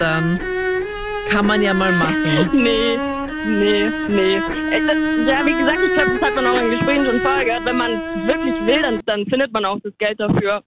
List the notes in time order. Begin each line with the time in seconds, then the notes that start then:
0.00 F4
0.41 F#4
0.82 G#4
1.46 F#4
1.64 F4
2.06 D#4
2.46 C#4
3.28 D#4
4.11 E4
4.53 D#4
5.36 E4
5.75 F#4
6.16 G#4
6.35 F#4
6.58 E4
6.98 F#4
7.41 E4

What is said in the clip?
dann kann man ja mal machen. nee, nee, nee. Äh, ja, wie gesagt, ich glaube, das hat man auch in Gesprächen schon vorher gehört. Wenn man wirklich will, dann, dann findet man auch das Geld dafür.